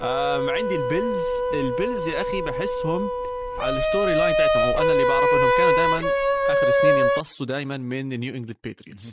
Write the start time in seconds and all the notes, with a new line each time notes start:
0.00 B4
3.60 D#5
4.78 B4
6.01 C#5